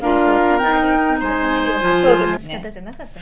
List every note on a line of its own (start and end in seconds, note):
0.00 0.60 D4
0.00 0.61 F4
0.00 1.19 A#4
0.00 0.58 F5
0.58 1.20 D#4
0.58 1.80 D#4
0.58 1.17 G5
1.19 1.81 G#3
1.19 2.37 C5
1.19 2.37 G#5
1.80 2.37 F3
1.80 2.37 F4